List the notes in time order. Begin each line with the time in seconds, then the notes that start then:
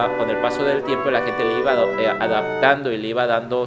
0.00 B3 D4 F#4 B4
0.82 E4 C#5
1.09 F#4 B4 D5
1.37 A3
1.64 G3 B3 E5
1.91 E4
2.19 F#3 D#4 A4 F#5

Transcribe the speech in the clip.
con el paso del tiempo la gente le iba eh, adaptando y le iba dando